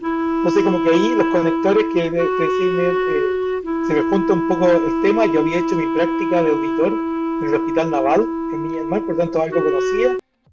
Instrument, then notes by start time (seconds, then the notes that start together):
clarinet
0.00 E4
2.15 F#4
3.62 E4
9.49 F#4